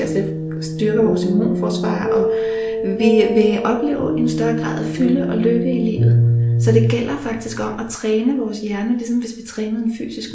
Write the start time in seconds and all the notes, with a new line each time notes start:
0.00 D#3
1.02 F3
2.02 A3
2.99 A#3
4.00 D#3
4.96 F3
5.97 A#2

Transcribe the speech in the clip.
Altså det styrker vores immunforsvar, og vi vil opleve en større grad af fylde og lykke i livet. Så det gælder faktisk om at træne vores hjerne, ligesom hvis vi trænede en fysisk